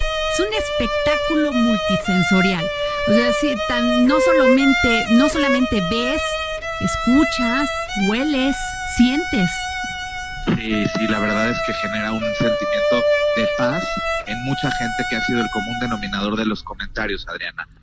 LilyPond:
\new Staff \with { instrumentName = "violin" } { \time 4/4 \tempo 4 = 118 dis''4 d''2 dis''4 | f''4 d''2 dis''4 | c''4 f''4 dis''8 cis''8 dis''4~ | dis''4 e''2~ e''8 fis''16 g''16 |
fis''1~ | fis''4 e''2. | d''2. e''4 | fis''1 | }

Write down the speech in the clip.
Es un espectáculo multisensorial. O sea, sí, tan, no solamente, no solamente ves, escuchas, hueles, sientes. Sí, sí, la verdad es que genera un sentimiento de paz en mucha gente que ha sido el común denominador de los comentarios, Adriana.